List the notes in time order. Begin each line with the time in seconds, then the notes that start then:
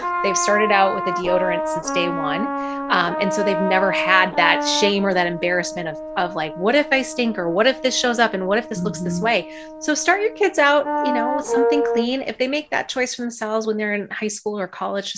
0.00 F4
1.26 D#4
1.83 C#4
3.08 D#4
4.34 D4
4.93 D#4
10.83 D4
11.46 A#3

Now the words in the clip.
They've started out with a deodorant since day one. Um, and so they've never had that shame or that embarrassment of, of like, what if I stink or what if this shows up and what if this mm-hmm. looks this mm-hmm. way? So start your kids out, you know, with something clean. If they make that choice for themselves when they're in high school or college to